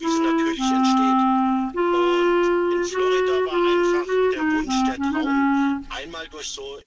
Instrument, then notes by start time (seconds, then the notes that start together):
clarinet
0.00 E4
0.55 C4
1.73 F4
2.90 F#4
3.50 F4
4.05 F#4
4.34 D#4
4.64 C4
4.96 C#4
5.11 D#4
5.22 C#4